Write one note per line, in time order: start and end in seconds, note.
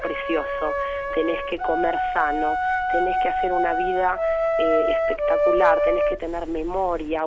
0.00 1.54 C#5
1.57 4.14 F#5
4.14 5.16 E5
5.17 6.20 D5